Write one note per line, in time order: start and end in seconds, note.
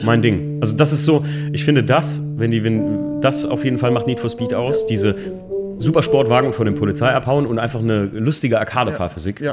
0.00 2.75 D3
2.75 3.83 D4
3.83 4.37 A#3
4.37 4.65 B3
4.67 4.95 A3
4.95 5.22 G3
5.23 5.48 F#3
5.48 5.76 G3
5.80 6.04 E3
6.04 6.59 A3
6.61 7.16 D3